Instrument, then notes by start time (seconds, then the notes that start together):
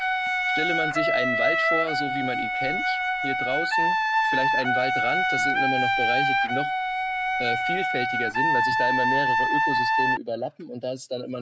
trumpet
0.00 F#5
0.94 E5
1.87 F#5
3.71 A5
4.64 F#5
5.55 G5
6.48 F#5
8.33 A5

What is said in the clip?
Stelle man sich einen Wald vor, so wie man ihn kennt, hier draußen, vielleicht einen Waldrand, das sind immer noch Bereiche, die noch äh, vielfältiger sind, weil sich da immer mehrere Ökosysteme überlappen und da ist dann immer